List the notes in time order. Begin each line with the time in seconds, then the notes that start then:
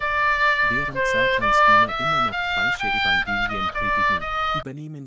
0.00 D5
0.94 C5
1.41 D5
1.87 E5
2.31 F5
2.79 G5
3.26 F5
3.48 D#5
3.74 D5
4.20 D#5